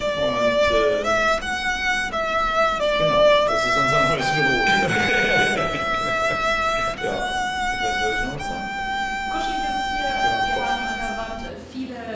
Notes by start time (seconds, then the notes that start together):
0.00 D5
1.04 E5
1.41 F#5
2.12 E5
2.79 D5
3.48 E5
4.18 G5
4.87 F#5
5.57 E5
6.97 F#5
8.38 G5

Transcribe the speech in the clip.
und äh, genau, das ist unser neues Büro. ja, ich weiß, soll ich noch was sagen? Kuschelig ist es hier. Ja, Wir Kopf. haben an der Wand viele